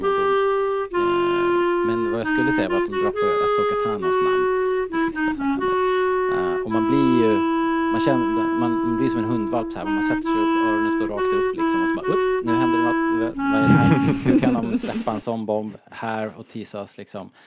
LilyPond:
\new Staff \with { instrumentName = "clarinet" } { \time 4/4 \tempo 4 = 135 g'2 f'2~ | f'4 dis'4 f'8 fis'8 gis'4~ | gis'4 fis'2 e'8 dis'8 | cis'8 fis'2~ fis'8 e'4~ |
e'1~ | e'2 dis'4 e'4~ | e'4 fis'4 e'4 fis'4 | e'2 cis'2 | }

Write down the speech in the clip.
svordom. Eh, men vad jag skulle säga var att de droppar ju Asoka Tanos namn, det sista som händer. Eh, och man blir ju man, känner, man, man blir som en hundvalp så här, man sätter sig upp, öronen står rakt upp liksom och så bara upp, nu händer det något, vad är det här? Hur kan de släppa en sån bomb här och teasa oss liksom?